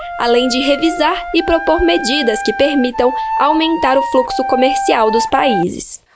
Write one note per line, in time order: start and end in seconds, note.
0.00 1.36 F5
1.37 2.90 G5
2.92 3.58 A5
3.58 4.26 A#5
4.27 4.95 G5
4.95 5.29 A5
5.31 5.63 G5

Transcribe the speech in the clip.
além de revisar e propor medidas que permitam aumentar o fluxo comercial dos países.